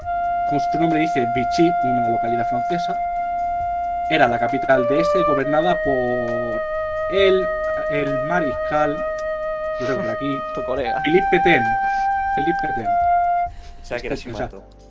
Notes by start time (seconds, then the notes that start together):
0.00 F5
4.72 D5
5.41 D#5
10.83 G5
12.82 F5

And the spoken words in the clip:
Como su nombre dice, Vichy, una localidad francesa. Era la capital de este, gobernada por el, el mariscal, por aquí, Tu colega. Philippe Pétain. Philippe era Este, o sea, Shimato.